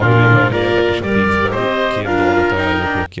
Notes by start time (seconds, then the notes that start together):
0.00 A#2 D4 F4 A#4
0.50 A#3 F4 A#4 D5
1.00 G3 G4 A#4 D5
1.51 C4 C5 D#5
2.03 D4 F4 A#4 F5
2.54 D#4 G5
2.83 D4